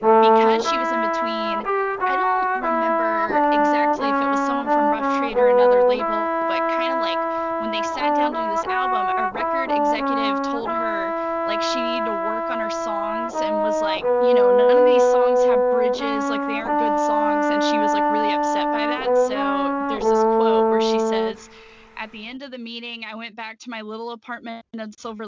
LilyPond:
\new Staff \with { instrumentName = "trombone" } { \time 4/4 \tempo 4 = 90 a4 e'4. g'8 fis'4 | e'4 d'4 cis'4 d'8 cis'8 | b4 e'2. | d'8 e'8 fis'4 e'8 d'8 cis'4 |
e'1 | dis'4 b2. | cis'4 d'2.~ | d'8 b8 cis'4 a2 | }